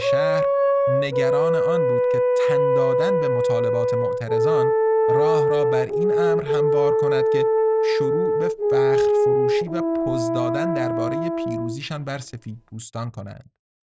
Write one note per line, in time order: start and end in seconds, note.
0.00 1.07 C#5
1.12 4.27 B4
4.27 5.88 A4
5.89 6.42 G#4
6.46 8.58 A4
8.58 9.65 G#4
9.66 11.81 E4